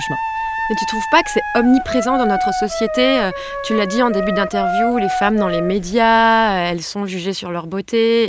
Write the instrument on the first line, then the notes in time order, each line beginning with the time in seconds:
flute
0.00 A5
1.22 G#5
1.63 F#5
1.84 E5
2.05 F#5
2.68 E5
2.85 D#5
3.29 C#5
4.08 D#5
4.51 F5
4.91 F#5
5.34 D#5